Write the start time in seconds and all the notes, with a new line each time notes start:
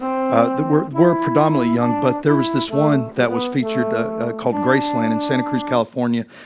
0.00 C4
0.92 E4
1.77 D4
2.24 E4
2.67 A3
3.15 G3
3.28 B3
3.58 A3
4.48 D4